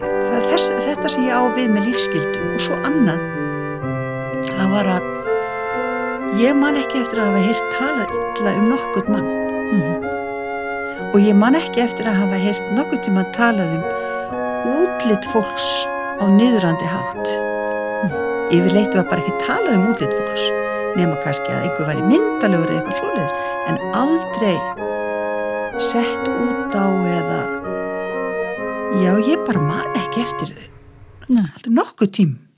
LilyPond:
<<
  \new Staff \with { instrumentName = "trumpet" } { \time 4/4 \tempo 4 = 63 g'4 d''2. | e''4. f''4 e''4 f''8~ | f''8 cis''4 dis''4 f''4 fis''8~ | fis''2. gis''4~ |
gis''4 ais''4 gis''4 fis''4 | f''4 dis''4 f''4 fis''4 | gis''4 ais''4 gis''4 fis''4 | f''4 dis''2 cis''4 | }
  \new Staff \with { instrumentName = "horn" } { \time 4/4 d'4 a'4 b'2 | c''1~ | c''8 ais'4 gis'2 ais'8~ | ais'2 cis''4 dis''4 |
cis''2 c''4 ais'4 | gis'8 ais'8 c''4 cis''4 ais'8 c''8 | cis''2 c''4 ais'4 | gis'4 ais'4 gis'2 | }
  \new Staff \with { instrumentName = "trombone" } { \time 4/4 b4 d'4 g'2~ | g'4. a'4 g'4 f'8~ | f'4. dis'4 cis'4.~ | cis'2~ cis'8 fis'4. |
f'4 fis'8 f'8 dis'4 cis'8 dis'8 | f'8 fis'8 gis'2 fis'4 | f'4 fis'8 f'8 dis'4 cis'4~ | cis'4. c'16 ais16 c'4 f'4 | }
  \new Staff \with { instrumentName = "tuba" } { \time 4/4 g4 fis4 g8 f8 e8 d8 | c8 c'8 b8 a8 b8 c'8 ais8 a8~ | a8 ais4 c'4 cis'4 fis8~ | fis2~ fis8 ais8 b4 |
cis'4 fis4 gis4 ais8 c'8 | cis'4 gis4 cis'4 dis'4 | cis'4 fis4 gis4 ais8 c'8 | cis'4 fis4 gis4 cis4 | }
>>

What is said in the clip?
það er þess, þetta sem ég á við með lífskildum og svo annað það var að ég man ekki eftir að hafa heyrt talað illa um nokkurt mann Mhm. og ég man ekki eftir að hafa heyrt nokkuð tíma talað um útlitt fólks á niðrandi hátt yfirleitt var bara ekki talað um útlitt fólks nema kannski að einhver væri myndalegur eða eitthvað svoleiðis en aldrei sett út á eða já ég bara man ekki eftir nokkuð tím